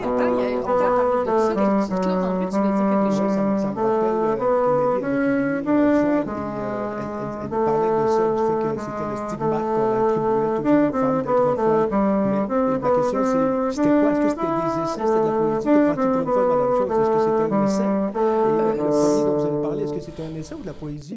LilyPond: \new Staff \with { instrumentName = "bassoon" } { \time 4/4 \tempo 4 = 96 b,4 b4 a8 g8 fis4 | g2 a4 b4 | cis'4 d'4 gis2 | a2 gis4 a4~ |
a4 d'8 c'8 b8 a8 g4 | c'8 b8 c'4 d'4 e'4 | a4 d'8 c'8 b4 a4 | g4 a4 d2 | }